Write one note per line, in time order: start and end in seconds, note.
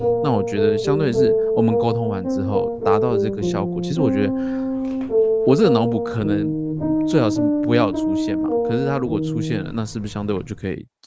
0.00 0.56 A#3
0.56 0.83 A3
0.83 1.11 G3
1.13 1.69 A3
1.69 2.24 A#3
2.24 2.51 C4
2.51 2.80 A#3
2.81 3.09 A3
3.09 3.38 G3
3.41 3.95 F3
3.95 5.09 C4
5.09 5.63 A3
5.63 6.19 A#3
6.20 6.77 D#3
6.80 7.35 D#4
7.35 7.92 D4
7.92 8.48 D#4
8.48 9.05 A#3
9.06 9.62 D#3